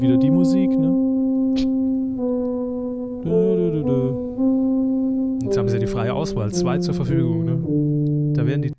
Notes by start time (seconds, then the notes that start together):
0.00 C4
2.17 B3
3.28 A3
3.82 B3
4.36 C4
5.44 G3
6.52 F3
7.08 E3
7.64 D3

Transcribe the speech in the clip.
wieder die Musik, ne? Dö, dö, dö. Jetzt haben sie ja die freie Auswahl. Zwei zur Verfügung, ne? Da werden die